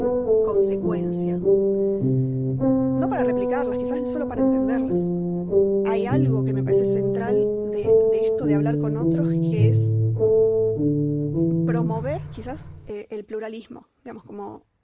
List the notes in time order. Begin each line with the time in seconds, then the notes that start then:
0.00 B3
0.25 A3
0.52 G3
0.83 F3
1.43 G3
2.00 C3
2.60 C4
3.16 B3
4.36 C4
4.89 F3
5.50 G3
6.10 C3
6.66 G3
7.25 G#3
7.83 A3
8.41 D3
8.99 E3
9.57 A2
10.18 A3
10.76 D3
11.33 E3